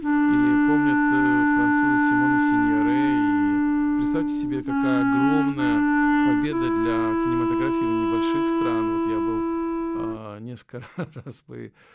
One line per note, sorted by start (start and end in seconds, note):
0.00 4.62 D4
4.63 5.55 C#4
5.55 6.47 D4
6.48 10.17 E4